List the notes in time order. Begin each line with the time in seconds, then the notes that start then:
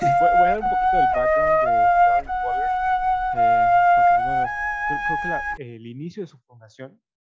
0.00 F5
0.60 F#5
1.13 D#5
1.65 F5
2.26 F#5
3.35 F5
4.17 F#5
4.44 G#5